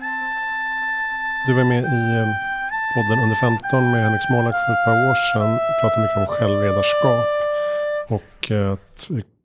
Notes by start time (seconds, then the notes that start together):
0.00 A5
1.82 G5
2.70 A5
3.62 G5
4.50 F5
5.38 E5
6.28 D5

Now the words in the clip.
Du var med i eh, podden Under 15 med Henrik Smålak för ett par år sedan. Pratade mycket om självledarskap. Och eh, att vi